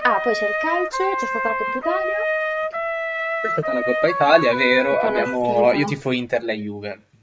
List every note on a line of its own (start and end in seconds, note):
0.00 0.90 D#5
0.92 1.81 C5
1.82 2.71 D#5
2.72 3.62 E5
3.62 4.07 D#5
4.07 4.51 C#5
4.51 5.41 B4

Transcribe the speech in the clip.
Ah, poi c'è il calcio, c'è stata la Coppa Italia. C'è stata una Coppa Italia, è vero. Abbiamo... Io tifo Inter, lei Juve.